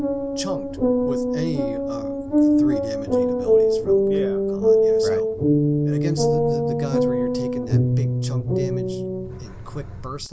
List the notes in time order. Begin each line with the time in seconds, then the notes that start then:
0.00 C#4
0.80 B3
1.54 C#4
2.31 D4
2.69 C#4
3.09 B3
3.45 A3
3.85 G3
4.60 A3
5.41 D3
6.17 A#3
6.91 B3
7.71 B2
8.49 F#3